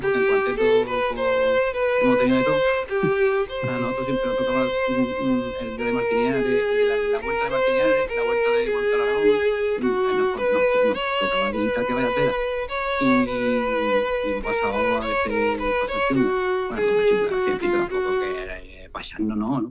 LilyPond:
\new Staff \with { instrumentName = "violin" } { \time 4/4 \tempo 4 = 104 g'4 a'8 b'8 c''4 b'4 | c''4 g'4 c''2~ | c''2 ais'4 gis'4~ | gis'8 ais'8 c''4 ais'4 gis'4~ |
gis'4 fis'4 b'4 cis''4 | b'2 cis''4 b'4~ | b'4 ais'8 b'8 cis''8 ais'8 b'8 cis''8 | fis'4 gis'4 fis'8 f'8 fis'4 | }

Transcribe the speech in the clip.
Porque en cuarteto pues, hemos tenido de todo. A nosotros siempre nos tocaba mm, mm, el de Martiniares, el de la, la huerta de Martiniares, la huerta de Juan Carlos Aragón, nos, nos- nos tocaba dita que vaya tela. Y, y hemos pasado a veces cosas chungas. Bueno, cosas chungas, así explico tampoco que eh, pasarnos no, ¿no?